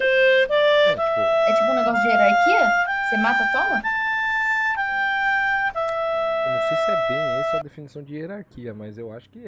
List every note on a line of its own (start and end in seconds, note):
0.00 0.46 C5
0.48 0.96 D5
0.97 1.92 E5
1.92 2.86 F5
2.86 3.81 G5
3.83 4.76 A5
4.76 5.71 G5
5.74 7.61 E5